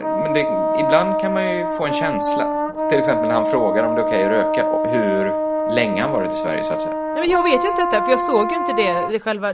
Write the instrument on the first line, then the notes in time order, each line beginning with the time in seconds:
trombone
0.00 D#4
1.83 D4
2.73 D#4
7.30 F4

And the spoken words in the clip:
Men det, ibland kan man ju få en känsla. Till exempel när han frågar om det är okej att röka. Hur länge han varit i Sverige så att säga. Nej men jag vet ju inte detta, för jag såg ju inte det, det själva